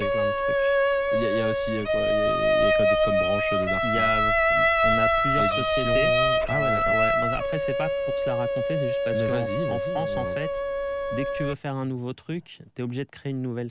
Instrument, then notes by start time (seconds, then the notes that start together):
violin
0.00 C#5
1.85 D#5
3.66 E5
5.50 D#5
6.47 E5
7.38 C#5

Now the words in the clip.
on fait plein de trucs. Il y, a- il y a aussi euh, quoi Il y a, quoi d'autre comme branche de Dark Il y a, on a plusieurs sociétés. Ah ouais, Euh, d'accord. ouais. Après, c'est pas pour se la raconter, c'est juste parce Mais que en- vas-y, en, vas-y, France, en fait, dès que tu veux faire un nouveau truc, tu es obligé de créer une nouvelle